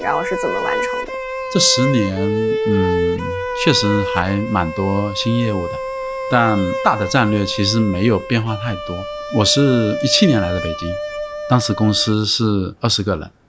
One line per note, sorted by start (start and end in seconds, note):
0.00 1.05 B4
1.07 2.12 C5
2.15 3.18 A4
3.18 4.23 B4
4.24 8.45 C5
8.47 12.13 D5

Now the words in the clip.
然后是怎么完成的？这十年，嗯，确实还蛮多新业务的，但大的战略其实没有变化太多。我是一七年来的北京，当时公司是二十个人。